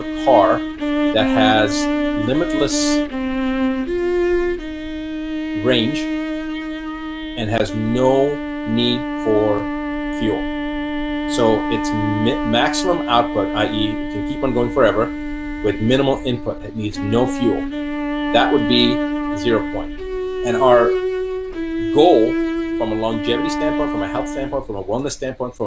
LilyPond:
\new Staff \with { instrumentName = "viola" } { \time 4/4 \tempo 4 = 78 dis'4 d'8 c'8 d'4 dis'8 d'8 | c'4 f'4 dis'2~ | dis'2 d'2~ | d'1~ |
d'1~ | d'2 cis'4 d'4~ | d'2 fis'2 | e'2 d'2 | }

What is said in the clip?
a car that has limitless range and has no need for fuel. So it's mi- maximum output, i.e., it can keep on going forever with minimal input. It needs no fuel. That would be zero point. And our goal from a longevity standpoint, from a health standpoint, from a wellness standpoint, from